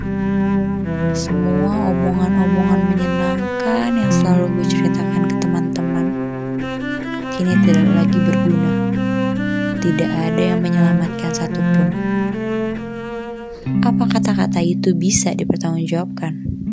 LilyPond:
\new Staff \with { instrumentName = "cello" } { \time 4/4 \tempo 4 = 141 g2 e4 d4 | c4 g2 c'4 | b4 c'4 g2~ | g4. c2 c'8 |
d'8 e'8 c'8 f'8 dis'8 cis'8 c'4 | ais4 c'4 d'4 dis'4 | a4 f4 ais4 f4 | g4 a4 ais2 | }